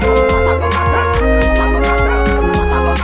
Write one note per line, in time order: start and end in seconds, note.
0.00 0.59 A3
0.00 0.61 C4
0.00 0.60 C5
0.00 0.59 F5
0.60 1.19 A#3
0.60 1.18 F4
0.60 1.49 A#4
0.60 1.20 C#5
1.18 1.77 C4
1.18 1.76 D#4
1.18 1.79 D#5
1.52 2.97 G#4
1.76 2.65 C#4
1.76 2.36 C#4
1.76 2.09 F5
2.09 2.38 F#5
2.40 2.97 F3
2.40 2.97 G#5
2.70 2.97 C4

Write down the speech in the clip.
down, but I none of them. But none of them, but I none